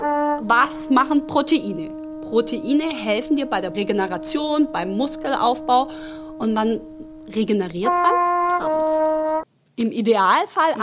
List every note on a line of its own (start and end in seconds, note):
0.00 0.39 D4
0.39 7.79 D#4
7.83 8.61 F4
8.61 9.43 D#4